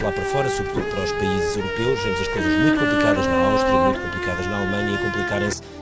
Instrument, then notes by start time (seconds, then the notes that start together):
cello
0.00 G4
0.80 G#4
1.59 A#4
2.37 D#4
2.76 D4
3.15 C4
3.94 F4